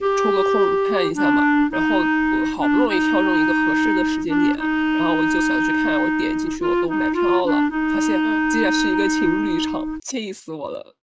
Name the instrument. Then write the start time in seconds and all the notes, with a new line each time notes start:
clarinet
0.00 G4
1.14 D4
1.70 D#4
2.58 D4
2.87 D#4
4.27 D4
4.57 D#4
6.59 F4
6.87 D#4
7.13 F4
7.43 D4
7.69 D#4